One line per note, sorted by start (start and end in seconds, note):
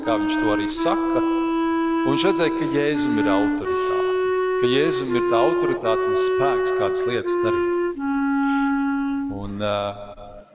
0.00 0.72 D#4
0.74 2.89 E4
2.89 3.61 D4
3.61 5.06 F#4
5.06 5.78 F4
5.81 7.22 F#4
7.22 7.94 F4
7.94 9.39 C#4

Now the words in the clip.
kā viņš to arī saka. Un viņš redzēja, ka Jēzum ir autoritāte ka Jēzum ir tā autoritāte un spēks kādas lietas darīt. Un, uh,